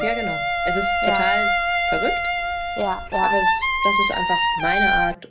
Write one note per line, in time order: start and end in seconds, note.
0.00 3.08 F5
3.11 3.61 A5
3.61 4.12 C6
4.12 4.59 A#5
4.59 5.11 G5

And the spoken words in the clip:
Ja, genau. Es ist total ja. verrückt. Ja, ja. Aber das ist einfach meine Art,